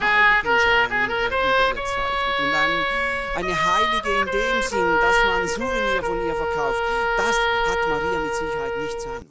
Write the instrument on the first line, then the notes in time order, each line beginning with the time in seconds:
oboe
0.00 G#4
0.44 A#4
0.89 G#4
1.08 A#4
1.30 C5
1.75 C#5
3.41 D#5
4.03 C#5
4.25 C5
4.71 A#4
5.60 C5
6.02 A#4